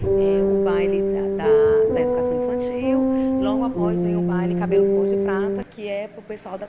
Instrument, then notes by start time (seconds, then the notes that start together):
tuba
0.01 G3
1.41 A3
1.89 B3
2.81 C4
3.74 F3
4.68 G3